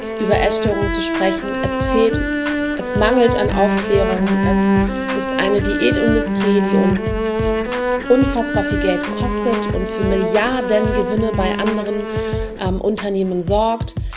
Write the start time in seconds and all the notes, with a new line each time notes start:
0.00 A3
0.70 E4
1.40 C4
2.09 D4
2.78 B3
3.51 G3
3.82 A3
4.19 G3
4.87 C4
5.60 D4
6.25 G3
6.96 A3
7.65 B3
8.03 C#4
8.37 D4
9.06 G#3
9.73 A3
10.48 B3
11.16 G#3
11.85 A3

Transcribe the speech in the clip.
über Essstörungen zu sprechen. Es fehlt, es mangelt an Aufklärung. Es ist eine Diätindustrie, die uns unfassbar viel Geld kostet und für Milliarden Gewinne bei anderen ähm, Unternehmen sorgt.